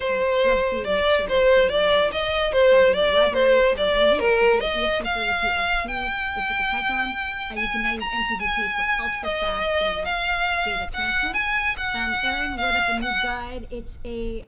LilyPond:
\new Staff \with { instrumentName = "violin" } { \time 4/4 \tempo 4 = 143 c''2 d''4 c''4 | d''4 dis''4 c''4 d''4 | c''4 d''4 ais'4 dis''4 | f''2 g''2~ |
g''2 gis''4 ais''4 | gis''2 dis''2 | f''2 fis''4 gis''4 | fis''2 f''4 fis''4 | }